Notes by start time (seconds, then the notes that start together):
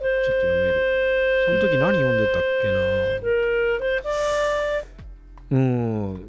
0.00 C5
3.21 A#4
3.80 C5
4.04 D5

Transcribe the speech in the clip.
と読める。その時何読んでたっけな。うん。